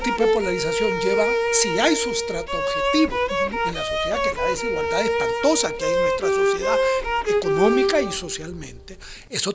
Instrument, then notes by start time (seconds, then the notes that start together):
violin
0.00 A#4
0.18 A4
0.39 A#4
2.46 C#5
3.10 B4
3.28 C#5
3.52 A#4
3.74 D#5
4.13 C#5
4.36 B4
4.56 A#4
5.79 C5
6.21 G4
6.61 C5
7.03 A#4
7.25 G#4
7.43 G4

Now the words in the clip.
tipo de polarización lleva, si hay sustrato objetivo en la sociedad, que es la desigualdad espantosa que hay en nuestra sociedad económica y socialmente, eso